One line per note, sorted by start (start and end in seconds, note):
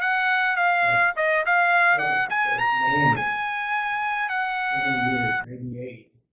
0.00 0.56 F#5
0.56 1.13 F5
1.16 1.44 D#5
1.45 1.98 F5
1.98 2.27 F#5
2.30 2.58 G#5
2.58 3.15 A#5
3.16 4.29 G#5
4.29 5.43 F#5